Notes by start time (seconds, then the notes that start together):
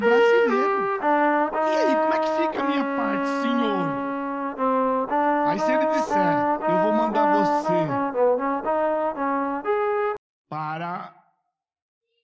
0.01 A#4
0.49 G4
1.01 D4
1.53 D#4
2.56 C#4
4.56 C4
5.09 D4
5.57 D#4
6.09 D4
6.61 D#4
7.13 D4
7.63 D#4
7.87 C#4
8.13 B3
8.37 C#4
8.64 D#4
9.15 C#4
9.64 G#4